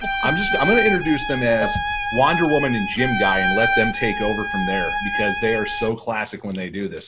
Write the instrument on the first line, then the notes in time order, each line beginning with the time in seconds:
violin
0.00 G5
1.00 G#5
2.98 G5
3.93 G#5